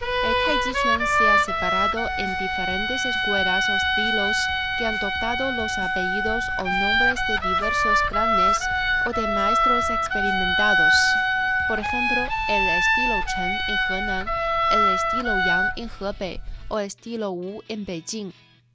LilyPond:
\new Staff \with { instrumentName = "oboe" } { \time 4/4 \tempo 4 = 122 b'4. cis''8 d''4 e''4 | fis''1~ | fis''1~ | fis''4. g''4 fis''8 e''8 d''8~ |
d''8 e''4 fis''4 e''4.~ | e''8 fis''2.~ fis''8 | gis''4 a''2 fis''4~ | fis''4 e''2 fis''4 | }